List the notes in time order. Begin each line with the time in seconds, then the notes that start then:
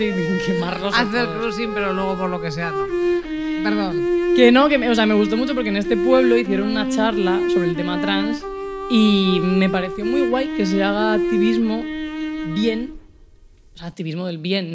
0.00 A#4
0.66 G#4
2.61 G4
2.89 F4
3.24 D#4
3.90 F4
4.53 D#4
5.84 F4
6.44 C4
7.11 F4
7.74 D4
8.41 G4
10.01 F4
10.31 D#4
10.97 F4
11.63 D#4